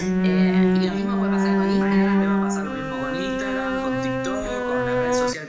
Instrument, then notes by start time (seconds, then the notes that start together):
cello
0.00 F#3
0.88 G3
2.65 C4
4.46 B3